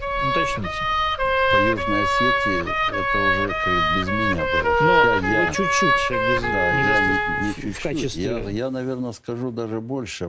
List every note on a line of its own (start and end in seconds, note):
0.00 0.58 C#5
0.63 1.18 D#5
1.18 1.75 C5
1.76 2.63 C#5
2.66 2.92 D#5
2.92 3.48 C#5
3.48 4.05 D#5
4.06 4.35 C#5
4.37 4.63 C5
4.63 5.21 A#4
5.22 5.50 G#4
5.53 6.11 C#5
6.11 6.40 C5
6.41 7.57 G#4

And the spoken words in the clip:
Уточните по Южной Осетии это уже, как говорит, без меня было. Хотя Но я, вы чуть-чуть не, да, не, я не, не чуть-чуть. в качестве... Я, я, наверное, скажу даже больше.